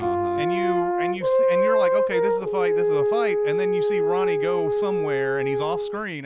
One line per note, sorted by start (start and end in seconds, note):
0.00 1.19 F4
1.21 2.10 C5
2.10 2.41 A#4
2.42 6.04 G#4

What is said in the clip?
uh-huh. and you and you see and you're like okay this is a fight this is a fight. And then you see Ronnie go somewhere and he's off screen.